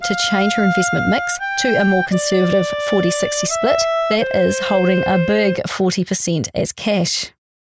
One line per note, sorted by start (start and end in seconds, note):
0.00 1.39 F5
1.39 2.09 G5
2.10 3.48 D5
3.48 4.18 E5
4.19 5.58 C5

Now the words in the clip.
to change her investment mix to a more conservative 40 60 split. That is holding a big 40% as cash.